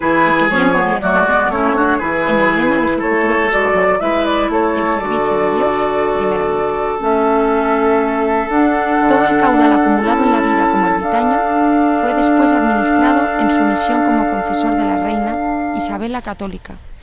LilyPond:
<<
  \new Staff \with { instrumentName = "flute" } { \time 4/4 \tempo 4 = 120 b'4 cis''4 d''4 cis''4 | b'2 cis''4 d''4 | e''8 d''8 cis''4 d''2~ | d''2 e''2~ |
e''4 fis''2. | a''2 f''2~ | f''1~ | f''1 | }
  \new Staff \with { instrumentName = "oboe" } { \time 4/4 gis'2 fis'4 e'8 fis'8 | gis'2 a'2 | b'4 a'2.~ | a'1~ |
a'1~ | a'1~ | a'1~ | a'1 | }
  \new Staff \with { instrumentName = "clarinet" } { \time 4/4 e'4 cis'8 b8 a8 b8 cis'8 d'8 | e'2. fis'4 | e'2 fis'2~ | fis'2 cis'2~ |
cis'4 d'2. | e'2 d'2~ | d'1~ | d'1 | }
  \new Staff \with { instrumentName = "bassoon" } { \time 4/4 e4 f4 fis8 gis8 a4 | e2 a4 gis8 fis8 | gis4 a4 d2~ | d2 a2~ |
a4 d'4 d4 d'4 | cis'2 d'2~ | d'1~ | d'1 | }
>>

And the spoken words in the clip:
y que bien podía estar reflejado en el lema de su futuro episcopado, el servicio de Dios primeramente. Todo el caudal acumulado en la vida como ermitaño fue después administrado en su misión como confesor de la reina Isabel la Católica